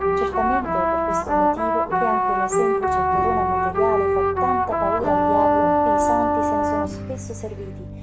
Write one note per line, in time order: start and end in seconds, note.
0.00 0.31 G4
0.32 0.63 F#4
0.64 1.26 E4
1.27 1.56 D4
1.56 1.87 E4
1.91 2.50 F#4
2.50 2.82 G4
2.82 3.74 F#4
3.74 4.36 G4
4.36 4.67 F#4
4.71 5.02 E4
5.02 6.90 D4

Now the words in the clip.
Certamente è per questo motivo che anche la semplice corona materiale fa tanta paura al diavolo e i santi se ne sono spesso serviti